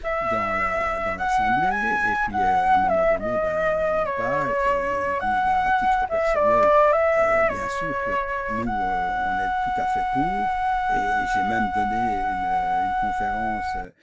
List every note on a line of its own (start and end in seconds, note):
0.03 1.17 E5
1.17 1.70 F#5
1.70 2.28 G#5
2.31 2.88 F#5
2.88 3.17 E5
3.19 4.05 D#5
4.05 5.19 C#5
5.19 6.06 F#5
6.09 6.35 E5
6.35 6.92 D5
6.92 7.48 E5
7.48 8.64 C#5
8.65 13.84 F#5